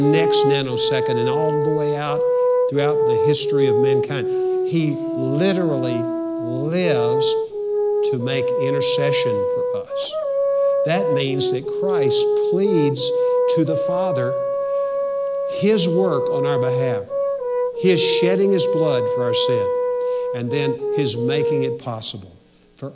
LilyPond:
\new Staff \with { instrumentName = "horn" } { \time 4/4 \tempo 4 = 88 gis'4 a'2 b'4 | a'4 gis'4 fis'4 e'4~ | e'2 a'4 gis'4 | b'2~ b'8 cis''16 dis''16 cis''4 |
b'8 fis'8 gis'4. a'8 b'4 | cis''2. b'4~ | b'4 cis''8 b'8 ais'4 b'4~ | b'2 ais'8 gis'8 ais'4 | }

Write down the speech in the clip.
next nanosecond, and all the way out throughout the history of mankind, He literally lives to make intercession for us. That means that Christ pleads to the Father His work on our behalf, His shedding His blood for our sin, and then His making it possible for